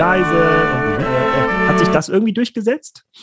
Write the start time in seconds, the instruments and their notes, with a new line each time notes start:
0.00 cello D3 A3, oboe F#4 D5
1.01 cello A3 C4, oboe A4 E5
1.46 cello F#3 A3, oboe D5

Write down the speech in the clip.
leise und mhm. äh, äh, hat sich das irgendwie durchgesetzt?